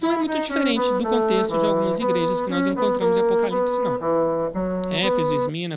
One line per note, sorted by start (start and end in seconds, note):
0.01 0.26 E4
0.27 0.48 D#4
0.48 0.73 C#4
0.75 1.00 B3
1.03 1.48 A3
1.48 1.98 E3
1.99 2.48 B3
2.48 2.73 C#4
2.75 2.99 B3
2.99 3.49 A#3
3.49 3.99 B3
4.00 4.50 E3
4.54 5.00 F#3
5.00 5.49 B3